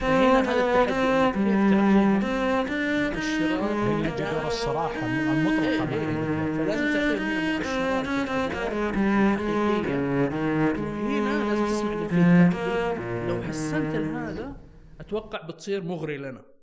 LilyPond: \new Staff \with { instrumentName = "cello" } { \time 4/4 \tempo 4 = 134 c'4 b4 c'4 g4~ | g4 c'4 d'4 dis'4 | gis4 ais2 dis'4~ | dis'4 dis2 d'4 |
dis'4 c'4 cis'8 c'8 ais8 gis8 | g4 gis4 cis4 dis4 | gis2. f4 | ais4 ais,4 dis2 | }